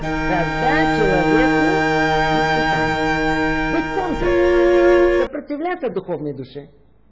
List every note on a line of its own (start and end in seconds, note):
0.00 4.21 D#3
0.00 4.19 D#4
0.00 5.27 A#4
0.00 4.23 G5
4.19 5.27 A#3
4.19 5.24 F4
4.19 5.27 C#5